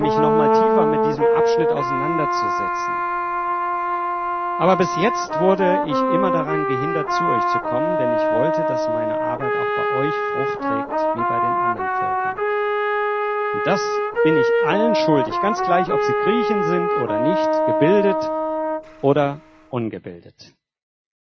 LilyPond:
\new Staff \with { instrumentName = "trombone" } { \time 4/4 \tempo 4 = 102 a2 ais4 f'4~ | f'1~ | f'4 dis'8 d'8 c'4 g'4 | f'4 dis'2. |
gis'2 cis'8 dis'8 f'4 | fis'4 gis'2. | ais'4 dis'4 f'8 fis'8 gis'4~ | gis'4 dis'2. | }